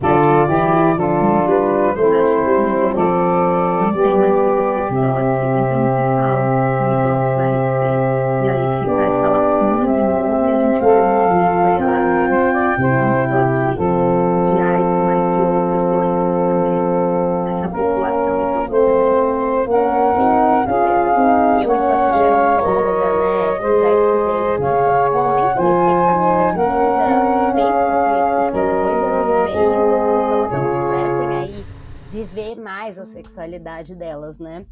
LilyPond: <<
  \new Staff \with { instrumentName = "flute" } { \time 4/4 \tempo 4 = 61 d''4 a'8 b'8 c''4 d''4~ | d''4 e''2.~ | e''4 d''4 e''4 f''4 | g''2 f''2~ |
f''1 | fis''4 f''4 fis''8 f''8 dis''4~ | dis''4 f''8 fis''8 gis''4 fis''4 | f''4 dis''2 cis''4 | }
  \new Staff \with { instrumentName = "saxophone" } { \time 4/4 a'8 g'8 f'4 e'4 a'4 | g'1~ | g'2. a'4 | ais'8 c''16 d''16 c''8 g'8 a'2~ |
a'2 ais'4 c''4 | ais'4 gis'4 cis''2 | c''4 cis''4 c''4 ais'4 | gis'4 ais'4 gis'2 | }
  \new Staff \with { instrumentName = "horn" } { \time 4/4 f'8 e'8 d'4 c'2 | b4 c'2.~ | c'4 d'4 c'4. f'8~ | f'4 e'4 c'2~ |
c'2 cis'4 c'4 | cis'8 dis'8 f'8 dis'8 cis'4 ais'4 | gis'2 f'8 dis'8 cis'4~ | cis'4. c'16 ais16 c'4 f'4 | }
  \new Staff \with { instrumentName = "tuba" } { \time 4/4 d8 e8 f8 g8 a8 g8 f4 | g4 c2.~ | c4 b4 c'4 a8 f8 | c'4 c4 f2~ |
f2 ais4 a4 | ais8 c'8 cis'8 c'8 ais8 gis8 fis4 | gis4 cis4 f4 ais8 c'8 | cis'4 fis4 gis4 cis4 | }
>>